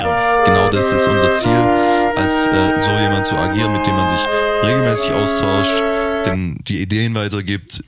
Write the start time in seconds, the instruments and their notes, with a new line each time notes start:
0.00 bassoon A#3, clarinet A#4, oboe D5, flute F5
0.38 clarinet G#4
0.72 bassoon C4, clarinet G4, oboe C5, flute D#5
1.39 bassoon D4, clarinet F4, oboe A#4, flute F5
2.12 clarinet D#4, bassoon D#4, flute G5
3.56 bassoon G#3, oboe C5, flute G#5
4.24 clarinet G#4, flute D#5
4.93 bassoon C#4, oboe C#5, flute E5
5.68 clarinet A4